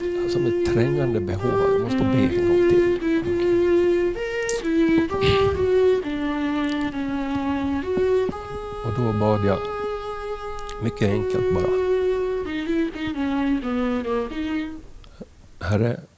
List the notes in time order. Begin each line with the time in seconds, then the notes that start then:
0.00 F4
1.39 G4
1.87 C4
2.30 F4
3.01 E4
3.23 F4
4.15 A#4
4.62 E4
5.09 G4
5.54 F#4
6.03 D4
6.92 C#4
7.83 F#4
8.31 G#4
11.07 F#4
12.45 D#4
12.66 E4
12.94 D#4
13.14 C#4
13.62 B3
14.05 A#3
14.30 D#4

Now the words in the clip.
som ett trängande behov. Jag måste be en gång till. Okay. Och då bad jag mycket enkelt bara. Herre,